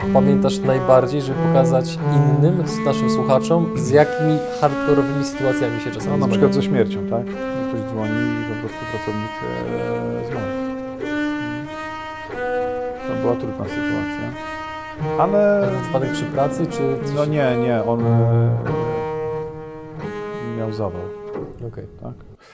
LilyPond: \new Staff \with { instrumentName = "double bass" } { \time 4/4 \tempo 4 = 90 g4 fis4 e4 d4 | a2 b4 cis'4 | d'4 g2 c'4 | d'4 dis'4. ais4 c'8~ |
c'8 d'4 dis'4 b4 c'8~ | c'8 d'4 dis'4 dis4 dis'8 | d'8 c'8 ais8 gis8 ais4 ais,4 | dis2 gis2 | }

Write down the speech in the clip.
pamiętasz najbardziej, żeby pokazać innym, naszym słuchaczom, z jakimi hardkorowymi sytuacjami się No, czasami na przykład ze śmiercią, tak? Ktoś dzwoni i po prostu pracownik e, zmarł. Mm. To była trudna sytuacja. Ale. Ale wypadek przy pracy, czy coś No się- nie, nie. On e, miał zawał, Okej. tak?